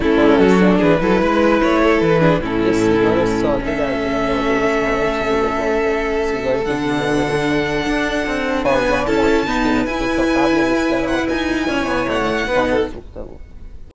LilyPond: <<
  \new Staff \with { instrumentName = "violin" } { \time 4/4 \tempo 4 = 149 a'2 b'2 | cis''4 b'4 a'2~ | a'4 e''2.~ | e''1~ |
e''8 fis''2.~ fis''8~ | fis''4. gis''4 a''4.~ | a''8 gis''2. fis''8 | gis''2 fis''2 | }
  \new Staff \with { instrumentName = "violin" } { \time 4/4 e'4 fis'4 gis'8 a'8 b'4~ | b'8 a'4 gis'8 e'2~ | e'4 a'2.~ | a'1~ |
a'1~ | a'4. b'4 a'4 b'8~ | b'1~ | b'4 cis''2 b'8 a'8 | }
  \new Staff \with { instrumentName = "viola" } { \time 4/4 cis'4. d'4 e'4.~ | e'4. d'8 cis'2~ | cis'1~ | cis'1~ |
cis'8 d'2.~ d'8~ | d'2~ d'8 e'4 b8~ | b8 e'2.~ e'8~ | e'2. dis'4 | }
  \new Staff \with { instrumentName = "cello" } { \time 4/4 a8 gis8 fis4 e8 fis8 gis4 | a4 e4 a,2~ | a,4 a2.~ | a1~ |
a8 d2. d'8~ | d'8 c'4 b4 cis'4 dis'8~ | dis'8 e'2.~ e'8 | dis'4 cis'8 b8 a4 b4 | }
>>